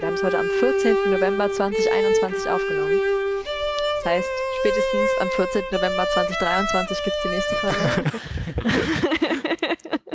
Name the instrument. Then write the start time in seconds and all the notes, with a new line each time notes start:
violin
0.00 G4
1.71 A4
2.29 G4
3.45 D5
4.02 C5
5.72 D5
6.30 E5
6.87 D5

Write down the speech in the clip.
Wir haben es heute am 14. November 2021 aufgenommen. Das heißt, spätestens am 14. November 2023 gibt's die nächste Folge.